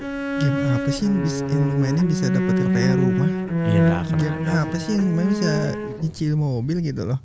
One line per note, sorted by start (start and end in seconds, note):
0.00 1.00 C#4
1.00 1.98 C#3
1.98 3.48 F#3
3.49 3.98 E3
3.98 4.98 D#3
4.99 5.99 G#3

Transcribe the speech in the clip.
game apa sih yang lu bisa yang lu mainin bisa dapat KPR rumah? iya nggak akan game ada apa sih sih yang main bisa nyicil mobil gitu loh?